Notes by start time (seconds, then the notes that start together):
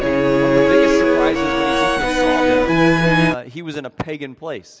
0.00 C#3 E4 G#4 C#5
0.66 C#4
1.02 B3
1.32 A#3 C#5 F#5
2.01 B3 D#4 B4
2.65 E3 E4 G#5
3.04 D#4